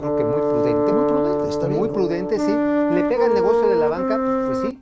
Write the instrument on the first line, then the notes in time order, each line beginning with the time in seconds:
bassoon
0.00 D3
2.35 D4
3.15 A#3
3.94 C4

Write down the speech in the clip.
creo que muy prudente. Muy prudente, está bien. Muy ¿no? prudente, sí. ¿Le pega el negocio de la banca? Pues sí,